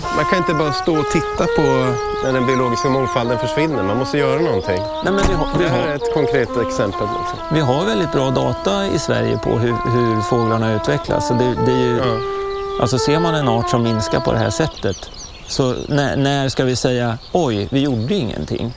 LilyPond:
\new Staff \with { instrumentName = "trombone" } { \time 4/4 \tempo 4 = 130 f'4. fis'8 gis'4 ais'4 | gis'4 f'2 dis'4 | cis'4 ais4 dis'4 cis'4~ | cis'4 ais4 c'4 f'4 |
e'1~ | e'4 f'2 e'4 | d'4 a'4 g'2 | a'4 g'8 f'8 e'2 | }